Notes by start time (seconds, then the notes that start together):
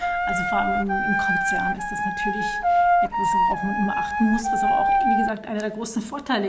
0.00 F5
0.87 G5
1.77 G#5
2.62 F5
3.11 A#5
3.53 G#5
4.42 G5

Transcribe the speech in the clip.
Also vor allem im, im Konzern ist das natürlich etwas, worauf man immer achten muss, was aber auch, wie gesagt, einer der großen Vorteile